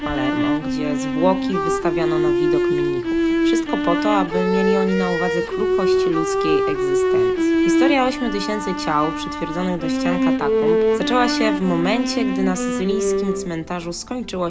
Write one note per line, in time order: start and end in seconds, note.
0.00 0.60 D4
0.60 1.52 C4
1.52 1.81 G4
1.81 3.03 F4
3.03 3.65 E4
3.65 4.27 D4
4.30 4.87 A4
4.87 5.49 A#4
5.50 6.11 F#4
6.13 6.74 G4
6.74 7.35 F#4
7.36 7.95 E4
7.95 9.78 D4
9.79 10.39 C4
10.39 10.99 A3
10.99 11.60 D4
11.61 12.53 C4
12.54 12.83 B3
12.83 13.44 G3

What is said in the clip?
Palermo, gdzie zwłoki wystawiano na widok mnichów. Wszystko po to, aby mieli oni na uwadze kruchość ludzkiej egzystencji. Historia 8 tysięcy ciał przytwierdzonych do ścian katakumb zaczęła się w momencie, gdy na sycylijskim cmentarzu skończyło